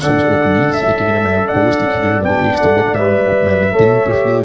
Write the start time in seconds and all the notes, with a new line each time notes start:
0.00 D4 A4 D5 F#5
0.73 C#4 E5
1.47 D4 D5 F#5
1.84 C#4
2.22 B3 D4 G5
2.57 A3 F#5
2.94 G3 B4 E5
3.72 A3 A4 C#5
4.09 G4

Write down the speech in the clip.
soms ook niet. Ik herinner mij een post die ik gedurende de eerste lockdown op mijn LinkedIn-profiel